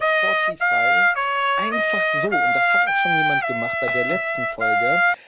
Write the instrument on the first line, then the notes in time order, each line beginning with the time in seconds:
trumpet
0.00 D#5
0.59 F5
1.15 C#5
1.71 D#5
2.31 F5
2.86 G5
3.41 E5
4.59 F5